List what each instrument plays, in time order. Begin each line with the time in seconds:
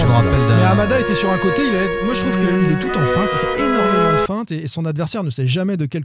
0.00 cello C#4 F4, viola G#4, oboe C#5
0.70 cello A#3, viola A#4
2.11 cello F#3 F#4
2.85 cello B3, viola B4, oboe D#5
3.23 cello A#3
3.56 cello G#3 G#4, oboe E5